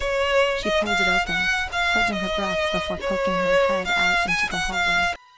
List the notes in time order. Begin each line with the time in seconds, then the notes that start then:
0.00 C#5
0.62 D#5
0.86 F5
1.26 F#5
1.71 F5
2.12 D#5
3.00 C#5
3.85 F5
4.27 G#5
4.51 F#5
4.72 F5